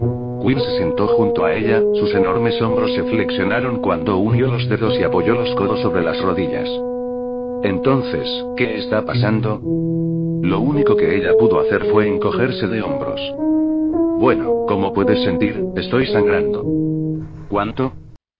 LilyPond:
\new Staff \with { instrumentName = "tuba" } { \time 4/4 \tempo 4 = 112 b,4 b4 ais4 gis4 | ais4 b2. | b,4 b2.~ | b1~ |
b4 b,4 e2 | gis4 a4 gis4 fis4 | cis'4 dis'4 e'4 ais4 | b4 fis4 gis4 dis4 | }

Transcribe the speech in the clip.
Quinn se sentó junto a ella, sus enormes hombros se flexionaron cuando unió los dedos y apoyó los codos sobre las rodillas. Entonces, ¿qué está pasando? Lo único que ella pudo hacer fue encogerse de hombros. Bueno, como puedes sentir, estoy sangrando. ¿Cuánto?